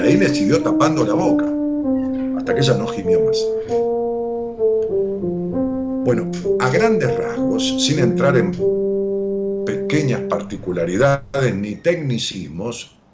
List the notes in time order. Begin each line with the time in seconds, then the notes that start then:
0.00 D4
0.60 D#4
1.23 D4
1.83 C4
2.46 A#3
3.04 A3
3.68 A#3
4.58 A3
4.89 G3
5.21 F3
5.52 C4
6.11 F3
6.43 G3
6.73 A3
7.05 A#3
7.35 C4
7.95 F3
8.58 G3